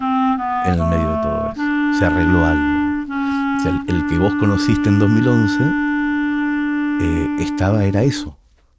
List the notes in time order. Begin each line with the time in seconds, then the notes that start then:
0.00 C4
0.37 B3
0.77 A3
1.56 D4
3.06 C#4
3.84 D4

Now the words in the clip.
en el medio de todo eso. Se arregló algo. O sea, el, que vos conociste en 2011 eh, estaba, era eso.